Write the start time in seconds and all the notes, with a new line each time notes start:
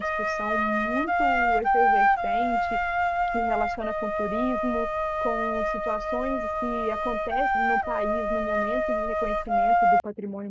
0.00 D#5
1.07 F5
1.64 G5
2.16 F5
3.79 D#5
7.30 G5
7.82 D#5
9.47 F5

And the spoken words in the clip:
discussão muito efervescente, que relaciona com turismo, com situações que acontecem no país no momento de reconhecimento do patrimônio